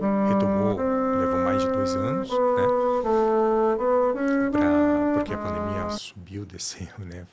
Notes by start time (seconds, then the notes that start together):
0.00 G3
0.75 C4
2.29 B3
3.02 A3
3.77 B3
4.14 C#4
4.51 D4
5.27 G#3